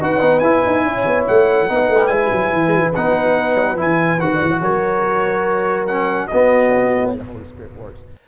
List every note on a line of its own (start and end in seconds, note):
0.00 0.21 D#4
0.00 0.20 F#4
0.00 0.84 B4
0.00 0.39 F#5
0.20 0.40 B3
0.20 0.41 D#4
0.39 0.61 E4
0.39 1.68 E4
0.39 1.23 G#5
0.66 0.84 D#4
0.84 1.05 C#4
0.84 1.69 C#5
1.06 1.27 B3
1.27 1.69 A3
1.27 2.07 F#5
1.68 1.88 B3
1.68 2.08 D#4
1.68 4.61 B4
1.88 2.08 A3
2.07 2.29 G#3
2.07 2.92 E4
2.07 2.91 G#5
2.31 2.52 F#3
2.52 2.94 E3
2.94 3.77 B3
2.94 3.76 D#4
2.94 3.78 F#5
3.76 4.19 E3
3.76 4.18 E4
3.76 4.19 G#5
4.19 4.40 D#3
4.19 5.88 F#4
4.19 4.61 F#5
4.40 4.61 E3
4.61 6.28 F#3
4.61 6.28 A#4
4.61 5.86 C#5
5.86 6.30 C#4
5.86 6.27 F#5
6.27 7.16 B3
6.27 7.13 F#4
6.27 7.11 D#5
6.33 7.17 B3